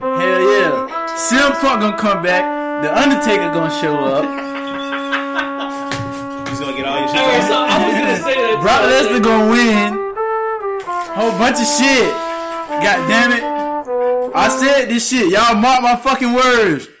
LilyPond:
\new Staff \with { instrumentName = "trombone" } { \time 4/4 \tempo 4 = 130 c'2 e'2~ | e'4 d'2.~ | d'4 cis'2.~ | cis'2. d'4~ |
d'4.~ d'16 e'16 f'4 g'4~ | g'4 f'8 g'8 a'4 g'8 f'8 | e'4 d'4 e'4. d'8 | c'4 d'4 b4 c'4 | }